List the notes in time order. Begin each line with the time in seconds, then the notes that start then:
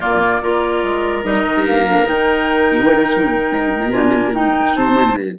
0.00 A#2 A#3 F4 D5
0.42 A#3 F4 A#4
0.83 G#3
1.23 G3 D#4 D#5
1.45 D#3
1.66 A#3 F5
1.86 D4
2.03 D#3 D#4 G5
3.52 D#4
3.90 D4 F4 G#5
4.33 D#4 G5
4.75 C4 C5 A5